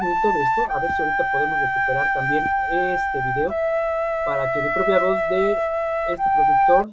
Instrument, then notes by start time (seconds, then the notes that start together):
flute
0.00 A5
0.68 G5
3.49 E5
6.17 G5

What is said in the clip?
mito de esto. A ver si ahorita podemos recuperar también este video para que de propia voz de este productor,